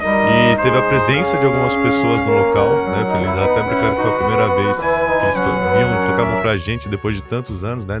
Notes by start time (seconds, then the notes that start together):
0.00 G3 D#4 A#4 D#5
0.57 G#3 G#4 C5
1.13 C#3 C#4 F5
1.70 C#4
2.25 A#3 A#4
2.56 F#5
2.85 F#3
3.07 D#4
3.23 E4
3.37 B3 D#4 B4
3.65 C#4 E4
3.96 D#4 F#4
4.20 B3
4.77 E3 E4 G#5
5.07 D#4
5.33 F#3 C#4 F#5
5.63 B3
5.89 C#4 A#4
6.21 E5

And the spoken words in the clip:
E teve a presença de algumas pessoas no local, né? Eles até brincaram que foi a primeira vez que eles to viam, tocavam pra gente depois de tantos anos, né?